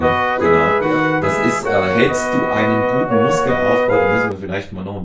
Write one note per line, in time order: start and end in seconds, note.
0.00 0.42 B3
0.00 0.40 F#4
0.00 1.62 B4
0.00 0.42 D#5
0.40 0.81 G#3
0.40 0.81 G#4
0.40 0.81 E5
0.81 1.21 D#3
0.81 1.22 F#4
0.81 1.22 F#5
1.21 1.62 G#3
1.21 1.63 G#4
1.21 1.63 E5
1.62 2.05 A#3
1.62 3.90 F#4
1.62 2.03 C#5
1.62 2.06 F#5
2.07 3.10 B3
2.07 3.07 B4
2.07 3.09 D#5
3.07 3.50 A#3
3.07 3.47 C#5
3.07 3.48 C#5
3.47 3.91 B3
3.47 4.30 B4
3.47 3.89 D#5
3.89 4.12 A#3
3.89 4.32 G#4
3.89 4.30 F5
4.13 4.32 G#3